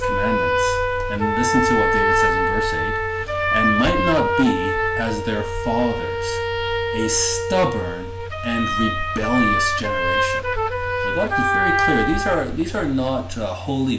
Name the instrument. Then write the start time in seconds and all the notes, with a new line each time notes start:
oboe
0.00 B4
1.19 A4
3.26 D5
3.85 C5
4.15 A#4
4.44 A4
5.04 A#4
8.30 D#5
9.21 D5
9.83 C5
10.43 B4
10.56 A4
10.70 B4
11.29 G4